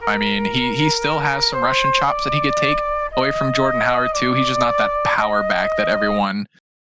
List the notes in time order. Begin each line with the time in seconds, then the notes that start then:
0.00 A#4
1.53 C5
2.06 D5
3.11 D#5
4.13 D5
5.17 D#5